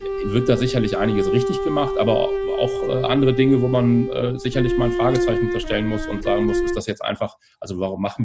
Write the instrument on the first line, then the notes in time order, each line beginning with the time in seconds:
viola
0.01 G4
4.53 F4
5.63 D#4
6.24 F4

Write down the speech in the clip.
wird da sicherlich einiges richtig gemacht, aber auch äh, andere Dinge, wo man äh, sicherlich mal ein Fragezeichen unterstellen muss und sagen muss, ist das jetzt einfach, also warum machen